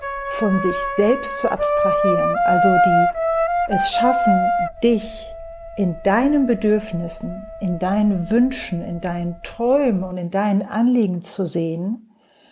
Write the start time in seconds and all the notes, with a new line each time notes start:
0.00 C#5
1.58 D5
2.34 F5
3.13 E5
3.47 F5
3.70 G5
3.92 F5
4.68 E5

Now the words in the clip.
von sich selbst zu abstrahieren, also die es schaffen, dich in deinen Bedürfnissen, in deinen Wünschen, in deinen Träumen und in deinen Anliegen zu sehen